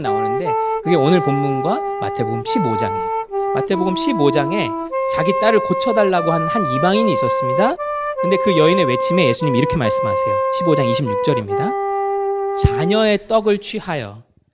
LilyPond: \new Staff \with { instrumentName = "saxophone" } { \time 4/4 \tempo 4 = 147 g'4 a'4 g'2~ | g'2 a'2 | g'4 e'2. | c''2. d''4~ |
d''4 c''2 d''4 | c''2. b'4 | c''2. b'4 | g'1 | }